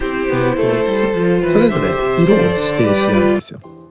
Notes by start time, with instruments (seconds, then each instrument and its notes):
0.00 cello C4, viola E4, violin G4 C5
0.28 cello B3
0.56 cello A3, violin A4
0.86 cello G3
1.14 cello F3, viola F4
1.41 cello E3, violin B4
1.67 cello D3, viola G4, violin C5 E5
1.99 cello C3
2.27 cello F3, viola A4, violin D5
2.56 cello D3
2.80 cello G3, viola G4, violin B4
3.12 viola F4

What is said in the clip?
えー、っとそれぞれ色を指定し合うんですよ。